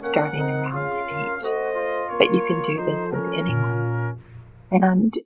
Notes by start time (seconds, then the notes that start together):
0.00 A#3 C#4 A#4 F#5
0.37 C4 D#4
0.70 C#4 F4 G#4 F5
1.07 A#4
1.40 A3 F#4 C5 D#5
1.74 F4
2.08 A#3 A#4 C#5
2.75 F3 D#4 A4 C5
3.13 C#4 A#4
3.46 A#2 F4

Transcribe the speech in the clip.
starting around eight. But you can do this with anyone. And